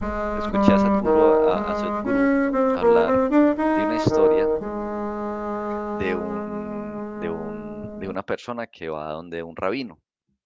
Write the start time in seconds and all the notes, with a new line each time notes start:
0.01 G#3
0.52 G3
1.03 D#3
1.54 G#3
2.04 C#4
2.52 C4
2.81 A#3
3.05 C4
3.30 D4
3.57 D#4
4.08 D#3
4.59 G#3